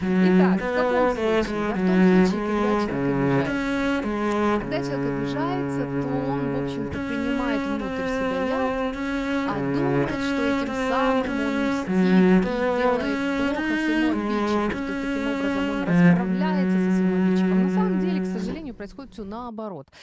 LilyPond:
\new Staff \with { instrumentName = "cello" } { \time 4/4 \tempo 4 = 104 fis4 b4 a8 gis8 fis4 | gis4 cis4 cis'4 gis4 | cis1 | cis'4. c'2 cis'8~ |
cis'8 cis4 cis'4 c'4 cis'8~ | cis'8 fis4 b4 cis'4 dis'8~ | dis'8 gis4 cis'2 f8 | fis1 | }